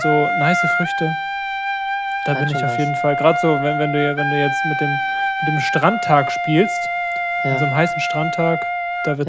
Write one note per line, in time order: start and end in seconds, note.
0.00 0.83 F5
0.83 2.50 G5
2.52 4.16 F5
4.16 5.82 G5
5.82 9.16 F5